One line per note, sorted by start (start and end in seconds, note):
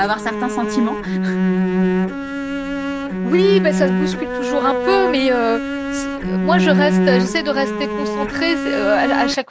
0.00 1.03 G#3
1.05 2.08 F#3
2.08 3.10 C#4
3.10 4.13 F#3
4.15 5.16 B3
5.16 6.19 C#4
6.23 7.26 F#3
7.26 8.29 G#3
8.29 9.33 C#4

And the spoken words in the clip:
avoir certains sentiments. Oui, ben ça se bouscule toujours un peu, mais euh, moi je reste, j'essaie de rester concentrée euh, à, chaque